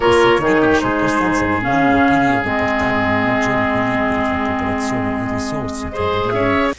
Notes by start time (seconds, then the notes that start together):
0.00 A#3 F4 A#4 C#5
0.40 D#3 D#4 G#4
0.61 G4
0.80 G#3 G#4 C5
1.20 G#2
1.60 C#3 C#4 F5
2.44 G#3 C4 D#5
5.91 G#4 C5
6.29 C#4 C#5 E5